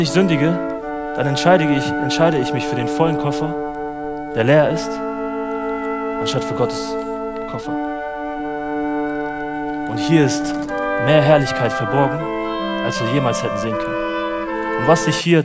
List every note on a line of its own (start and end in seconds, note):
0.00 0.76 C#4
0.00 0.80 E4
0.00 10.67 A4
0.00 0.80 E5
0.80 4.60 D4
0.80 2.32 D4
0.80 4.59 F#5
2.33 4.58 D3
4.58 7.62 A3
4.58 7.62 C#4
4.58 7.61 E5
7.61 11.42 D4
7.61 8.39 D4
7.61 10.65 F#5
8.39 9.91 D3
9.92 10.67 D4
10.65 11.43 B3
10.65 12.17 G4
10.65 11.41 D5
11.42 11.80 C4
11.42 11.82 C4
11.42 12.94 E5
11.83 12.19 B3
11.83 12.16 D4
12.16 12.57 A3
12.16 12.92 E4
12.16 13.69 C5
12.58 12.94 G3
12.94 13.70 F#3
12.94 13.69 A3
12.94 14.46 D5
13.69 14.46 G#3
13.69 15.21 E4
13.69 14.46 B4
14.46 15.21 A3
14.46 15.21 A4
14.46 15.21 C5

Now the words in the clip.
ich sündige, dann entscheide ich, entscheide ich mich für den vollen Koffer, der leer ist, anstatt für Gottes Koffer. Und hier ist mehr Herrlichkeit verborgen, als wir jemals hätten sehen können. Und was sich hier